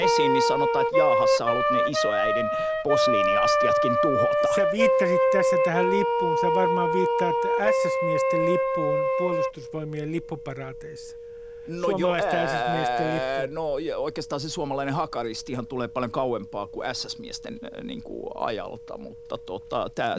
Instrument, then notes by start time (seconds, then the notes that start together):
saxophone
0.00 A#4
0.92 C5
1.44 D5
1.92 D#5
2.87 D5
4.77 C5
5.71 A#4
7.63 C5
9.51 A#4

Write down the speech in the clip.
esiin, niin sanotaan, että jaahassa haluat ne isoäidin posliiniastiatkin tuhota. Sä viittasit tässä tähän lippuun. Sä varmaan viittaat SS-miesten lippuun puolustusvoimien lippuparaateissa. No jo, ää, no oikeastaan se suomalainen hakaristihan tulee paljon kauempaa kuin SS-miesten niin kuin ajalta, mutta tota, tää,